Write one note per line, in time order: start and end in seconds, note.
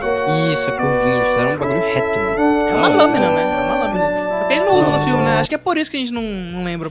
0.00 0.77 A#3
0.00 1.57 F#4
0.00 0.78 C#5
0.00 0.78 F#5
0.77 1.55 B3
0.77 1.57 B4
0.77 1.56 D5
1.57 2.36 C#4
1.57 2.36 E4
1.57 3.13 A4
1.57 2.37 E5
2.36 3.13 D4
2.36 4.29 D4
2.36 3.15 F#5
3.14 3.91 B3
3.14 3.51 B4
3.14 3.93 G5
3.51 3.90 C#5
3.91 4.69 F#3
3.91 5.08 D5
3.91 5.46 A5
4.29 4.68 E4
4.68 5.46 D3
4.68 5.46 F#4
5.09 5.46 C5